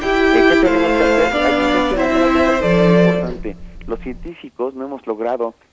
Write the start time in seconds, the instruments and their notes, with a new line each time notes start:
0.00 viola E4, cello E4, violin G4 G5
0.64 cello A3, violin C5 F5
1.30 cello B3, viola D4, violin D5
1.94 cello C4, viola E4, violin C5 E5
2.60 cello F3, viola A4, violin D5